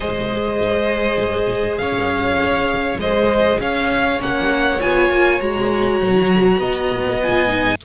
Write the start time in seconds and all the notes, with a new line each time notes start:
0.00 G#3 G#4 C5 D#5
1.77 C#4 C#5 F5
2.97 G#3 C5 D#5
3.60 C#4 C#5 F5
4.18 A#3 C#4 F#5
4.80 B3 F4 G#5
5.09 A#3
5.40 G#3 F#4 A#5
6.00 F#3
6.57 B3 D#5
7.22 F4 G#5
7.48 D#4